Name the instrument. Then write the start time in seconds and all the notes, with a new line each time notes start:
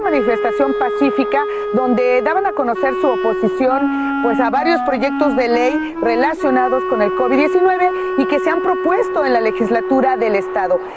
clarinet
0.00 G#4
2.71 F#4
3.65 C#4
4.54 B3
4.98 C#4
5.45 D#4
5.91 E4
6.36 F#4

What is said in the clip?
manifestación pacífica donde daban a conocer su oposición pues a varios proyectos de ley relacionados con el COVID-19 y que se han propuesto en la legislatura del estado.